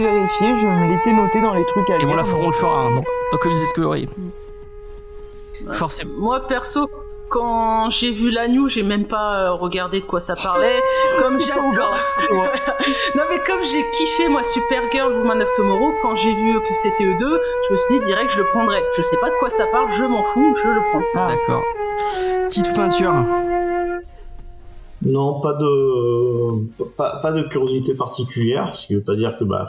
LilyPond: \new Staff \with { instrumentName = "flute" } { \time 4/4 \tempo 4 = 80 gis'4 a'4 b'4 ais'4 | b'4 gis'2.~ | gis'1~ | gis'2 c''4 cis''4~ |
cis''2 ais'2 | b'4 a'2 b'4 | cis''4 b'4 a'8 gis'4. | ais'4 gis'8 fis'8 f'2 | }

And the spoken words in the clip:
vérifié, je me l'étais noté dans les trucs à Et lire. on, la- donc- on le fera hein, dans, dans Comics Discovery. Ouais. Forcément. Moi, perso, quand j'ai vu la news, j'ai même pas euh, regardé de quoi ça parlait. Comme j'adore. non, mais comme j'ai kiffé, moi, Supergirl, Woman of Tomorrow, quand j'ai vu que c'était eux deux, je me suis dit direct, je le prendrais. Je sais pas de quoi ça parle, je m'en fous, je le prends. Ah. D'accord. Petite peinture. Non, pas de pas, pas de curiosité particulière, ce qui veut pas dire que bah